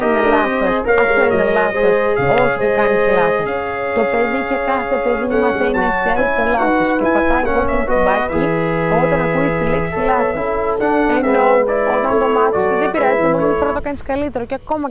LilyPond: <<
  \new Staff \with { instrumentName = "trumpet" } { \time 4/4 \tempo 4 = 139 dis''2 f''4 dis''4~ | dis''4 f''4 dis''2 | f''1~ | f''16 fis''4 a''4 gis''4 fis''8.~ |
fis''16 gis''4 fis''8 e''8 dis''4 e''8.~ | e''1~ | e''4 fis''4 e''4 d''4 | cis''4 d''4 e''4 cis''4 | }
  \new Staff \with { instrumentName = "horn" } { \time 4/4 ais'4 c''4 cis''2 | c''4 cis''4 c''2 | cis''1~ | cis''2.~ cis''16 b'8.~ |
b'4~ b'16 cis''4 b'4.~ b'16~ | b'2. cis''4 | a'2 b'2 | a'2 b'4. a'8 | }
  \new Staff \with { instrumentName = "trombone" } { \time 4/4 g'4. gis'8 ais'2 | gis'1~ | gis'1~ | gis'16 cis'4 fis'4 e'4 fis'8.~ |
fis'16 e'4 cis'4 fis'4 gis'8.~ | gis'2. a'4 | e'4 d'4 b4 e'4~ | e'4 fis'4 e'2 | }
  \new Staff \with { instrumentName = "tuba" } { \time 4/4 dis'8 d'8 c'4 ais8 gis8 fis4 | gis4 cis4 gis2 | cis'1~ | cis'16 a8 gis8 fis4 cis'4 dis'8.~ |
dis'16 e'4 ais4 b4 e8.~ | e2. a8 b8 | cis'4 d'4 gis2 | a4 fis4 gis8 e8 a4 | }
>>